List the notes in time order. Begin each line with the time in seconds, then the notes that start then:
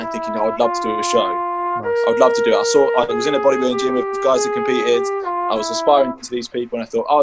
0.00 E4
0.61 F4
1.83 A#4
3.08 G#4
3.70 G4
4.33 G#4
4.93 G4
5.24 F4
5.55 E4